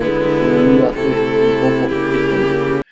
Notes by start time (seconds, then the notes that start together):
0.00 D3 G#3 B3 E4
0.95 C3 A3 E4 A4
1.88 C#3 A#3 G4